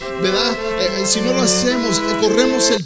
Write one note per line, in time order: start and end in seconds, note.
0.00 0.28 C4
0.00 0.56 G4
0.00 1.68 C5
0.00 1.11 E5
0.28 0.56 B3
0.56 0.84 A3
0.56 1.67 A4
0.86 1.13 G3
1.12 1.67 F#3
1.12 1.68 D5
1.67 2.23 G#3
1.67 2.77 E4
1.67 2.24 B4
1.67 2.25 E5
2.24 2.77 A3
2.24 2.77 A4
2.24 2.77 C5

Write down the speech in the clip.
¿verdad? Eh, si no lo hacemos, eh, corremos el